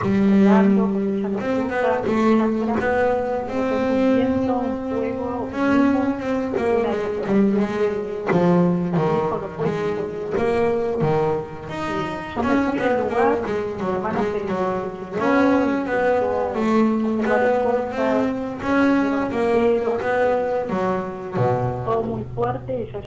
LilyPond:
\new Staff \with { instrumentName = "double bass" } { \time 4/4 \tempo 4 = 87 g2 c'8 b8 a4 | b4 c'2. | cis'4 c'8 ais8 gis8 g8 gis4 | f4 dis4 gis4 ais4 |
dis4 dis'4 cis'8 b8 ais8 gis8 | fis8 gis8 fis4 cis'4 b4 | a4 b4 c'4 cis'4 | ais4 b4 fis4 b,4 | }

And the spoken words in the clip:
regando, cosechando fruta, mi chacra. De repente un viento, un fuego, un humo y una desesperación de esto, de salir con lo puesto y con las vidas. Eh, yo me fui del lugar, mi hermana se, se quedó, intentó hacer varias cosas, bueno, vinieron los bomberos, eh, todo muy fuerte y yo